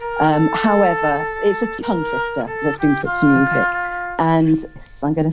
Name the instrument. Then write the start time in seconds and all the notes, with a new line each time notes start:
oboe
0.00 A#4
0.30 A4
1.81 A#4
2.46 A4
2.79 G4
3.04 F4